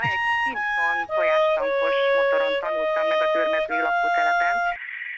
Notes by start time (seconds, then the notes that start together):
0.00 A#5
0.53 G#5
1.08 D#5
1.59 C#5
2.62 D#5
3.68 F5